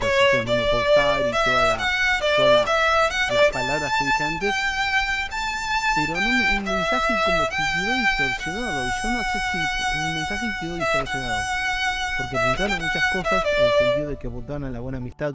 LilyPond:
\new Staff \with { instrumentName = "violin" } { \time 4/4 \tempo 4 = 136 cis''4 d''2 e''4 | fis''4 d''4 e''4 fis''8 d''8 | a''2 g''2 | a''2 g''4 e''4~ |
e''4 g''2 fis''4~ | fis''1~ | fis''8 e''8 fis''2. | e''8 fis''16 g''16 fis''4 e''8 d''4. | }